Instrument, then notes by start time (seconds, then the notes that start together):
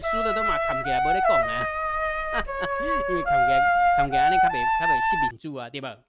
flute
0.02 E5
0.84 F#5
1.24 E5
1.42 D#5
2.46 C#5
3.25 F5
4.09 F#5
4.48 A5